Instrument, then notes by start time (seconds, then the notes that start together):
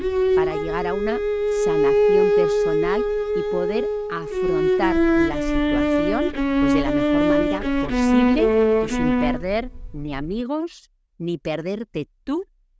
viola
0.00 F#4
0.50 G#4
4.31 F#4
4.81 E4
5.32 D4
6.34 C#4
6.84 D4
7.62 C#4
7.89 B3
8.38 A3
8.89 B3